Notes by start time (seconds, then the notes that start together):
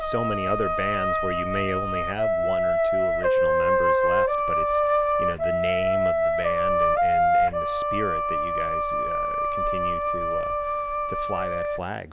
0.00 D#5
2.15 E5
3.23 C5
4.27 D5
5.38 E5
6.43 D5
6.96 F5
7.51 D5